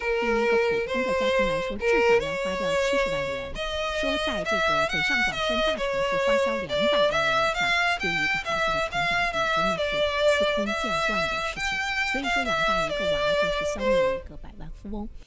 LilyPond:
\new Staff \with { instrumentName = "violin" } { \time 4/4 \tempo 4 = 135 ais'2 c''2 | ais'4 cis''2. | dis''2 e''4 fis''4 | dis''4 cis''2 d''4 |
e''4 f''4 g''4 e''4 | f''4 e''4 d''2 | e''2 g''4. f''8 | e''4 d''2 c''4 | }